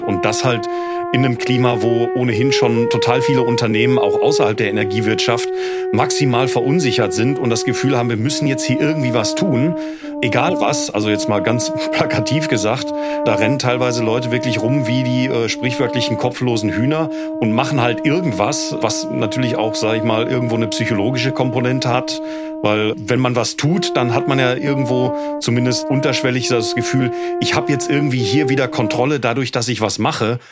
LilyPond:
\new Staff \with { instrumentName = "horn" } { \time 4/4 \tempo 4 = 66 f'4. fis'4 gis'8 ais'4 | gis'4 fis'2.~ | fis'4 dis'2 d'4 | dis'2 d'4 dis'4~ |
dis'4 d'4 dis'2~ | dis'1~ | dis'2 f'4 d'4 | dis'4 f'2 g'8 dis'8 | }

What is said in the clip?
Und das halt in einem Klima, wo ohnehin schon total viele Unternehmen auch außerhalb der Energiewirtschaft maximal verunsichert sind und das Gefühl haben, wir müssen jetzt hier irgendwie was tun. Egal was, also jetzt mal ganz plakativ gesagt, da rennen teilweise Leute wirklich rum wie die äh, sprichwörtlichen kopflosen Hühner und machen halt irgendwas, was natürlich auch, sage ich mal, irgendwo eine psychologische Komponente hat, weil wenn man was tut, dann hat man ja irgendwo zumindest unterschwellig das Gefühl, ich habe jetzt irgendwie hier wieder Kontrolle dadurch, dass ich was mache,